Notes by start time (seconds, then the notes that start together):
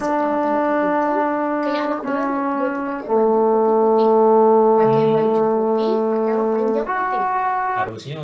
0.00 D4
2.03 C#4
3.05 A3
6.86 F#4